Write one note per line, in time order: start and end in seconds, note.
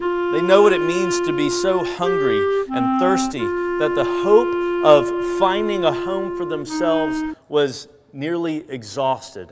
0.00 1.97 F4
2.02 2.65 G4
2.65 3.32 C4
3.35 6.65 F4
6.65 7.32 D#4